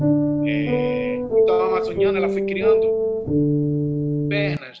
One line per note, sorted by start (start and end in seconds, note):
0.00 0.65 D4
0.66 1.30 B3
1.30 1.95 A3
1.95 2.60 G3
2.60 3.25 A3
3.26 4.57 D3